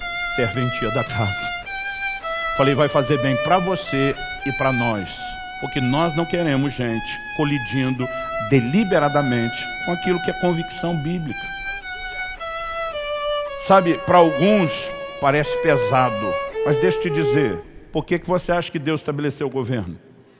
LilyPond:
\new Staff \with { instrumentName = "violin" } { \time 4/4 \tempo 4 = 109 f''4 e''4 f''4 g''4 | e''4 d''2 e''8 fis''8 | g''4 fis''2.~ | fis''8 gis''2 e''4 fis''8~ |
fis''1~ | fis''8 g''4 fis''4 e''4 d''8~ | d''8 cis''2.~ cis''8 | b'4 cis''4 a'4 gis'4 | }